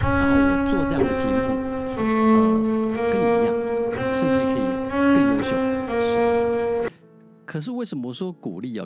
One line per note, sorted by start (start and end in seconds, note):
0.00 0.99 C#4
1.01 1.97 C4
1.97 2.95 A3
2.95 3.93 A#3
3.96 4.90 C4
4.90 5.39 C#4
5.41 5.87 C4
5.87 6.86 A#3